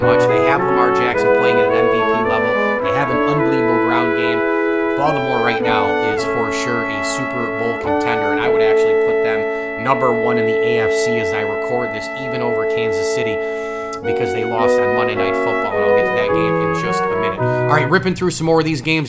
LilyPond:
<<
  \new Staff \with { instrumentName = "trumpet" } { \time 4/4 \tempo 4 = 107 fis'8 gis'8 a'4 b'4 cis''4 | d''4 cis''4 b'2~ | b'4 g''4 fis''4 e''4~ | e''2 fis''4 e''4~ |
e''1~ | e''1~ | e''4 fis''4 dis''4 e''4 | dis''4 cis''2 b'4 | }
  \new Staff \with { instrumentName = "horn" } { \time 4/4 d'8 e'8 fis'4 e'2 | b'4. a'4. gis'4~ | gis'4 a'2.~ | a'1~ |
a'1~ | a'1~ | a'4 fis'2. | b'2 ais'4 fis'4 | }
  \new Staff \with { instrumentName = "trombone" } { \time 4/4 b4 cis'4 b4. a8~ | a8 gis8 e'2.~ | e'2 d'4 cis'4~ | cis'2 d'4 cis'4~ |
cis'1~ | cis'1~ | cis'2 b4 cis'4 | b4 gis'4 fis'8 e'8 dis'4 | }
  \new Staff \with { instrumentName = "tuba" } { \time 4/4 b,4 fis4 gis4 a4 | b4 cis'8 d'8 e'2~ | e'4 cis'4 b4 a4~ | a2 d'4 a4~ |
a1~ | a1~ | a4 ais4 b4 ais4 | gis8 fis8 e4 fis4 b,4 | }
>>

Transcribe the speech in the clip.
much. They have Lamar Jackson playing at an MVP level. They have an unbelievable ground game. Baltimore right now is for sure a Super Bowl contender, and I would actually put them number one in the AFC as I record this, even over Kansas City because they lost on Monday Night Football, and I'll get to that game in just a minute. All right, ripping through some more of these games,